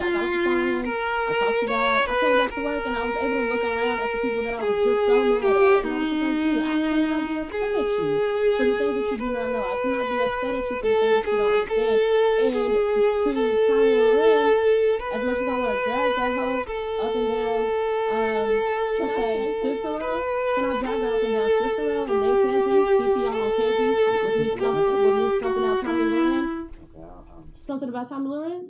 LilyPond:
\new Staff \with { instrumentName = "violin" } { \time 4/4 \tempo 4 = 72 f'4 ais'4 cis''8 b'8 ais'4~ | ais'4. gis'4 g'8 dis'4~ | dis'4 gis'2 b'4~ | b'4 a'8 gis'8 a'4 gis'4 |
a'2 b'2 | a'1 | b'4 a'4. g'4. | a'4. g'4 fis'8 e'4 | }